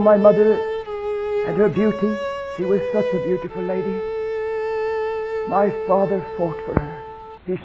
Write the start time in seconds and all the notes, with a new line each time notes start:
0.00 A4
0.85 G#4
1.74 C#5
2.61 B4
3.47 A4